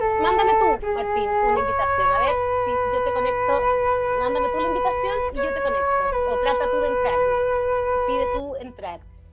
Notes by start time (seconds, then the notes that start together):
0.00 A4
0.82 G#4
1.55 C#5
2.27 B4
5.35 C#5
6.12 B4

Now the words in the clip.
Mándame tú, Martín, una invitación, a ver si yo te conecto, mándame tú la invitación y yo te conecto, o trata tú de entrar, pide tú entrar.